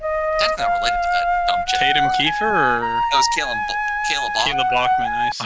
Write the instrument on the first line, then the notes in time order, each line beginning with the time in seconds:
flute
0.00 D#5
0.57 F5
1.65 F#5
2.23 G#5
2.80 A#5
3.36 G#5
4.49 F#5
5.04 G#5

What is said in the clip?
technically not related to that dumb chick. Tatum Kiefer or It was Caleb, Bo- Caleb Bachman. Caleb Bachman? I see.